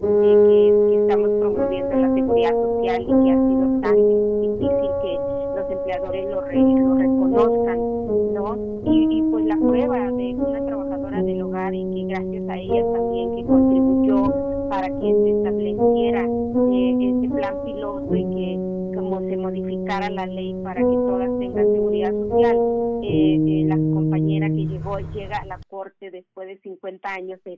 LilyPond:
\new Staff \with { instrumentName = "tuba" } { \time 4/4 \tempo 4 = 78 gis2 cis'8 c'8 ais4 | c'4 gis4 cis'2~ | cis'8 c'4 ais4 gis4 dis'8~ | dis'8 b4 cis'4 fis4.~ |
fis8 ais4 c'4 cis'4 gis8~ | gis8 ais4 b4 cis'4 fis8~ | fis2. b4 | gis4 ais4 dis2 | }